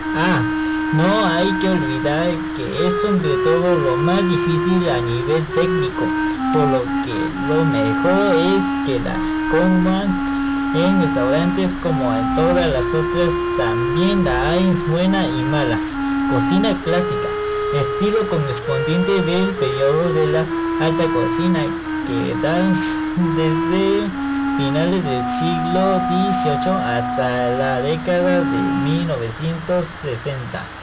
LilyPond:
\new Staff \with { instrumentName = "clarinet" } { \time 4/4 \tempo 4 = 66 dis'2. gis'8 fis'8 | f'2 fis'8 dis'8 c'8 cis'16 dis'16 | cis'2 dis'4 cis'4~ | cis'4 c'4 f'2~ |
f'8 dis'4 cis'4 gis'4.~ | gis'8 ais'4 gis'8 fis'8 e'4. | dis'16 cis'16 dis'4 e'4 cis'4 b8~ | b2. cis'4 | }